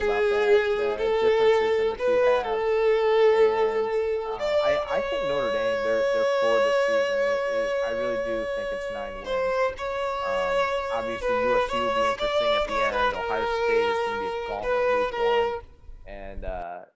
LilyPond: \new Staff \with { instrumentName = "violin" } { \time 4/4 \tempo 4 = 123 gis'2 a'2 | b'4 a'2.~ | a'4 d''4 cis''2~ | cis''1~ |
cis''2. c''4 | cis''2. b'4 | cis''4 d''4 cis''8 b'8 ais'4~ | ais'2 b'4 ais'4 | }